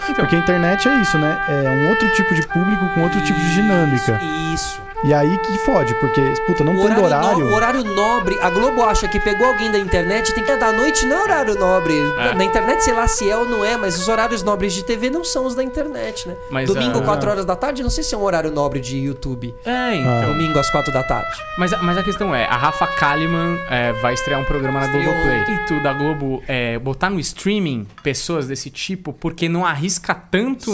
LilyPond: \new Staff \with { instrumentName = "oboe" } { \time 4/4 \tempo 4 = 73 g'2 a'4 g'4~ | g'2 a'2~ | a'4 d''8 cis''8 b'8 a'8 gis'4 | a'2 b'4 a'4 |
b'4 cis''8 b'2~ b'8~ | b'1 | e''2 dis''4 cis''4~ | cis''4 c''4 gis'2 | }